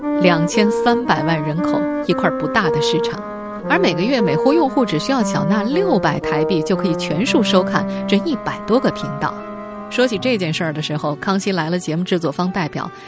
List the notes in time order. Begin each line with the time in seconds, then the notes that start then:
0.00 D4
0.51 A#3
1.03 D#4
1.56 D4
2.08 C4
2.61 A#3
3.12 G#3
3.62 F3
4.16 A#3
4.65 G#3
5.18 G3
5.69 F3
6.20 D#3
6.71 F3
7.25 G3
8.29 G#3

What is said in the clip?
两千三百万人口一块不大的市场。而每个月每户用户只需要缴纳六百台币，就可以全数收看这一百多个频道。说起这件事儿的时候，《康熙来了》节目制作方代表、